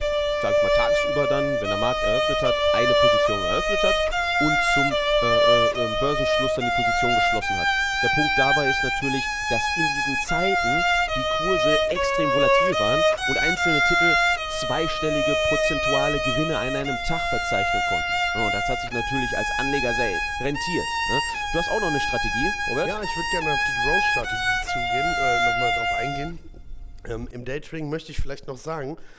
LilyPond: \new Staff \with { instrumentName = "violin" } { \time 4/4 \tempo 4 = 73 d''2 dis''4 d''4 | dis''4 f''4 d''4 dis''4 | f''4 g''2 gis''4~ | gis''8 f''4 dis''4 cis''4 dis''8 |
fis''8 f''4 dis''2~ dis''8~ | dis''8 f''2~ f''8 gis''4~ | gis''4 ais''4 gis''2 | ais''8 gis''4 fis''8 f''2 | }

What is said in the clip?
sage ich mal, tagsüber dann, wenn der Markt eröffnet hat, eine Position eröffnet hat und zum äh, äh, ähm, Börsenschluss dann die Position geschlossen hat. Der Punkt dabei ist natürlich, dass in diesen Zeiten die Kurse extrem volatil waren und einzelne Titel zweistellige prozentuale Gewinne an einem Tag verzeichnen konnten. Und das hat sich natürlich als Anleger sehr rentiert. Ne? Du hast auch noch eine Strategie, Robert? Ja, ich würde gerne auf die Growth-Strategie zugehen, äh, nochmal drauf eingehen. Ähm, Im Daytrading möchte ich vielleicht noch sagen,